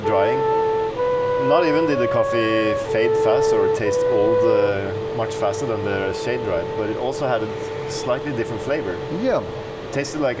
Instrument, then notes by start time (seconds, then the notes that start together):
horn
0.02 A4
0.95 B4
1.90 C#5
2.86 A4
3.82 B4
4.75 A4